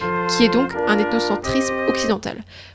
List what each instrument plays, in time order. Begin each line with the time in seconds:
0.00 tuba F3, trombone F4, horn A4, trumpet C5
0.70 tuba A#3, trombone D4, horn F4, trumpet A#4
1.42 tuba C4, trombone G4, horn C5, trumpet D#5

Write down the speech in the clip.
qui est donc un ethnocentrisme occidental.